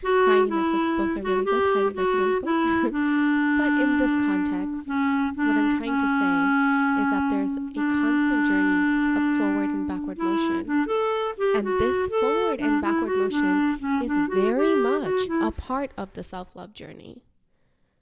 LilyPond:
\new Staff \with { instrumentName = "clarinet" } { \time 4/4 \tempo 4 = 124 fis'4 e'4. fis'8 g'4 | fis'4 e'4 d'2~ | d'2 cis'4 d'4 | cis'1 |
d'1~ | d'4 e'4 d'8 a'4 g'8 | fis'4 a'4 d'8 e'8 fis'8 d'8~ | d'8 cis'8 d'8 fis'8 g'4 fis'8 e'8 | }